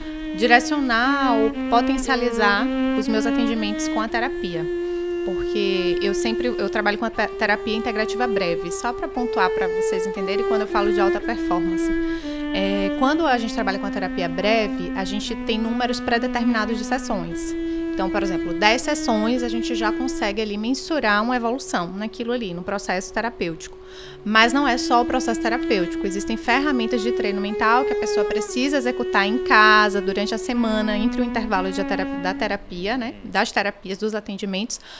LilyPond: \new Staff \with { instrumentName = "viola" } { \time 4/4 \tempo 4 = 59 dis'4 cis'8 c'8 ais8 c'8 cis'8 dis'8 | f'2. g'4~ | g'4 a'4 g'8 f'8 e'4 | d'4 c'2 b4~ |
b4 e'4. dis'8 e'4 | fis'1 | e'2 fis'4 gis'4 | fis'2 b4 cis'4 | }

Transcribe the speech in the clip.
direcionar ou potencializar os meus atendimentos com a terapia. Porque eu sempre eu trabalho com a terapia integrativa breve, só para pontuar para vocês entenderem quando eu falo de alta performance. É, quando a gente trabalha com a terapia breve, a gente tem números pré-determinados de sessões. Então, por exemplo, 10 sessões a gente já consegue ali mensurar uma evolução naquilo ali, no processo terapêutico. Mas não é só o processo terapêutico, existem ferramentas de treino mental que a pessoa precisa executar em casa, durante a semana, entre o intervalo terapia, da terapia, né, das terapias, dos atendimentos,